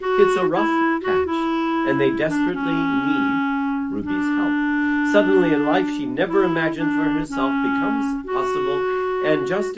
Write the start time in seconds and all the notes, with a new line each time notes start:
0.00 F#4
0.52 E4
1.01 F#4
1.25 E4
2.26 D4
2.52 C#4
4.03 D4
6.25 E4
6.75 D4
7.27 C#4
8.24 F#4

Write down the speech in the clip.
hits a rough patch, and they desperately need Ruby's help. Suddenly in life she never imagined for herself becomes possible, and just